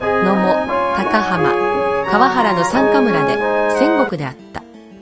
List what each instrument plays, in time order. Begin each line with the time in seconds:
0.00 tuba C4, trombone G#4, horn D#5, trumpet G#5
0.34 trombone D#4
0.67 tuba C#4, trombone F4, horn C#5
1.02 tuba D#4, trombone F#4
1.37 tuba F4, trombone G#4
1.74 tuba C#4
2.03 tuba F#3, trombone F#4, trumpet A#5
2.37 trombone F4
2.71 tuba G#3, trombone D#4, trumpet G#5
3.05 trombone C#4
3.39 trombone D#4, horn C5
3.75 trumpet F#5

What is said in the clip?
野茂高浜川原の三家村で戦国であった。